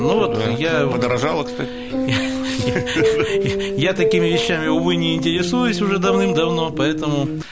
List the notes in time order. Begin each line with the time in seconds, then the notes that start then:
0.00 A#3
0.69 B3
1.91 C4
2.60 B3
2.97 A3
3.27 G3
3.97 A3
4.30 A#3
4.64 C4
5.34 F3
6.03 A#3
6.71 D#3